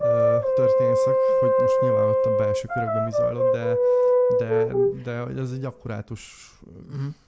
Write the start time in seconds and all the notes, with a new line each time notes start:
0.00 D5
0.42 C5
2.68 F5
2.87 E5
3.12 D5
3.37 C5
3.59 B4
4.47 A4
4.72 G4